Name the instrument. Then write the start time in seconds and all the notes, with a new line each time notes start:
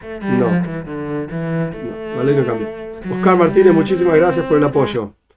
cello
0.01 A3
0.21 G3
0.42 F3
0.65 E3
0.85 D3
1.30 E3
1.72 A3
3.04 F#3
3.45 G3
3.87 C4
4.72 G#3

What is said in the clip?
No. No, la ley no cambió. Oscar Martínez, muchísimas gracias por el apoyo.